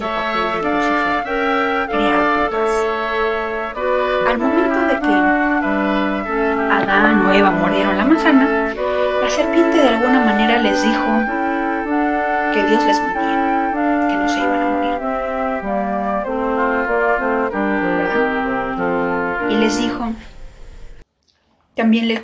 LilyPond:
<<
  \new Staff \with { instrumentName = "flute" } { \time 4/4 \tempo 4 = 96 e''4 f''4 g''4 f''4 | e''2 d''4 e''4 | fis''4 e''2 d''4 | e''2 d''4 e''4 |
fis''4 g''2 fis''4 | a''4 g''4 f''2 | e''4 d''4 c''4 d''8 c''8 | ais'2 a'4 ais'4 | }
  \new Staff \with { instrumentName = "oboe" } { \time 4/4 cis''4 d''4 e''4 d''4 | cis''2 b'4 a'8 g'8 | fis'4 b'4 a'8 g'8 fis'4 | b'4 a'4 b'4 a'4~ |
a'4 b'4 a'2~ | a'2. g'4~ | g'2~ g'8 f'4. | g'2 f'2 | }
  \new Staff \with { instrumentName = "clarinet" } { \time 4/4 a'2 ais'4 a'4~ | a'2 fis'4 e'4 | d'2 cis'4 d'4~ | d'4 cis'4 fis'4 e'4 |
d'2 e'4 d'4~ | d'4 e'4 d'2 | c'4 ais4 c'4 ais8 c'8 | d'4 c'2 d'4 | }
  \new Staff \with { instrumentName = "bassoon" } { \time 4/4 a4 d'4 cis'4 d'4 | a2 b4 cis'4 | d'4 g4 a4 d4 | g4 a4 b4 cis'4 |
d'4 b4 cis'4 d'4~ | d'4 cis'4 d'4 b4 | c'4 g4 a4 ais8 a8 | g8 f8 dis8 c8 f4 ais,4 | }
>>